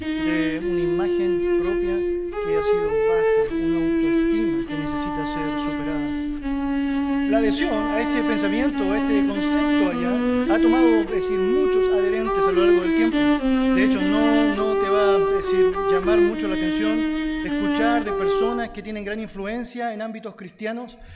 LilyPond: \new Staff \with { instrumentName = "viola" } { \time 4/4 \tempo 4 = 103 dis'4 f'2. | gis'4 a'4 e'2 | d'2. cis'4~ | cis'4 d'2 cis'4 |
d'4 b4 e'4 fis'4~ | fis'4 g'8 f'8 e'8 d'8 c'4 | d'4 g'4. fis'8 g'8 f'8 | dis'2 d'4 g'4 | }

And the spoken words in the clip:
de una imagen propia que ha sido baja, una autoestima que necesita ser superada. La adhesión a este pensamiento, a este concepto allá, ha tomado, decir, muchos adherentes a lo largo del tiempo. De hecho, no, no te va a decir, llamar mucho la atención escuchar de personas que tienen gran influencia en ámbitos cristianos,